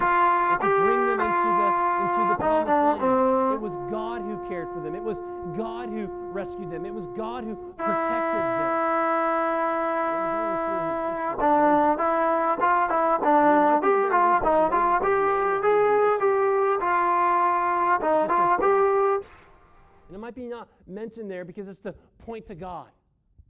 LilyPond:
\new Staff \with { instrumentName = "trombone" } { \time 4/4 \tempo 4 = 100 f'4 g'4 f'2 | dis'8 d'8 c'4 f'2~ | f'1~ | f'4 e'2.~ |
e'2. d'4 | e'4 f'8 e'8 d'4 g'8 f'8 | dis'8 f'8 g'4 gis'4 g'4 | f'2 dis'8 f'8 g'4 | }